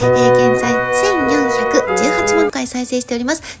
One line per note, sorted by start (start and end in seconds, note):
0.00 0.61 B2
0.00 0.60 B3
0.00 0.61 F#4
0.00 1.86 D#5
0.60 1.24 B3
0.60 1.85 F#4
0.60 2.49 B4
1.25 1.87 A#3
1.86 2.18 F#3
1.86 2.50 G#4
1.86 2.49 F5
2.21 2.50 G#3